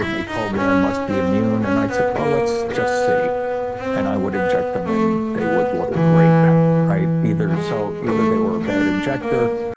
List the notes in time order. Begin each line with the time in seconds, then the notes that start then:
0.01 E4
0.27 D#4
0.56 C#4
1.08 C4
1.62 C#4
1.89 B3
2.17 A#3
2.71 B3
3.78 C4
4.32 B3
4.86 A3
5.39 B3
5.95 E3
7.54 G#3
8.10 A3
8.67 D4
9.21 A#3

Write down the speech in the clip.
And they told me I must be immune. And I said, "Well, let's just see." And I would inject them, and they would look great, right? Either so, either they were a bad injector,